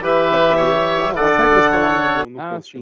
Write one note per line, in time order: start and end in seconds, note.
0.00 1.11 E3
0.00 1.12 G4
0.00 0.56 B4
0.00 1.15 E5
0.56 1.12 C#5
1.15 2.25 D3
1.15 2.25 A4
1.15 1.71 D5
1.15 2.25 F#5
1.71 2.25 C#5